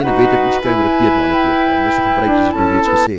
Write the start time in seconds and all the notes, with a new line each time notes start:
0.00 D#4 F#4 B4 F#5
0.62 E4 G#5
1.33 G5
2.25 D4
2.50 C#4 A4 A5
2.83 B3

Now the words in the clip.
in 'n wet of iets skryf oor 'n peetma en 'n peetpa. En dis 'n gebruik soos ek nou reeds gesê